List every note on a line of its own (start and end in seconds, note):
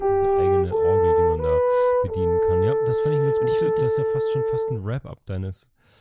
0.00 0.68 G4
0.70 1.38 A4
1.38 2.07 B4
2.08 4.82 A4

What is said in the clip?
Diese eigene Orgel, die man da bedienen kann. Ja, das fand ich ein ganz gut. find Das ist das- ja fast schon fast ein Wrap-up deines